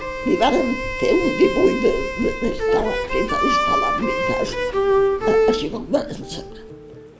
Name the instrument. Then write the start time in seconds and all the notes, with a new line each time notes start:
viola
0.00 C5
2.59 A4
2.84 B4
3.09 C5
3.28 D5
4.01 C5
4.52 B4
4.72 G4
5.20 A4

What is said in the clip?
Li varen fer un dibuix d'estalactites, així com varen saber.